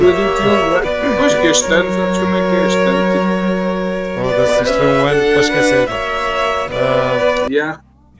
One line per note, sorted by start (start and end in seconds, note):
0.00 0.82 A#3
0.00 0.81 G4
0.00 0.82 C#5
0.00 0.81 E5
0.81 1.63 B3
0.81 7.48 F#4
0.81 1.60 B4
0.81 1.60 D5
1.60 4.23 A#4
1.60 4.23 C#5
1.67 4.27 F#3
4.23 4.67 B3
4.23 5.08 B4
4.23 4.64 D5
4.66 5.08 C#4
4.66 5.06 E5
5.06 5.87 D4
5.06 5.48 A4
5.06 5.86 F#5
5.48 5.89 B4
5.86 6.68 A#3
5.86 6.70 C#5
5.86 6.67 E5
6.68 7.48 B3
6.68 7.48 B4
6.68 7.48 D5